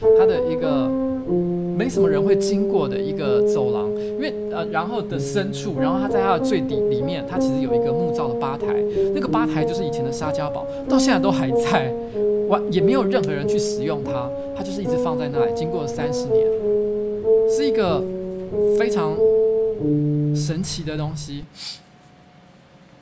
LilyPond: \new Staff \with { instrumentName = "tuba" } { \time 4/4 \tempo 4 = 94 a8 b8 c'4 f4 g4~ | g4 gis2. | cis4 c'8 ais8 c'8 gis8 cis'8 c'8 | ais4. gis8 g8 dis8 ais4 |
cis'4 c'4 ais4 gis4 | g4 gis4 cis'4~ cis'16 b8. | ais4 b8 a8 gis4 a4 | fis4 gis4 a4 d4 | }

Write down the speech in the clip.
它的一个没什么人会经过的一个走廊，因为呃，然后的深处，然后它在它的最底里面，它其实有一个木造的吧台，那个吧台就是以前的沙家堡，到现在都还在，完也没有任何人去使用它，它就是一直放在那里，经过了三十年，是一个非常。神奇的东西，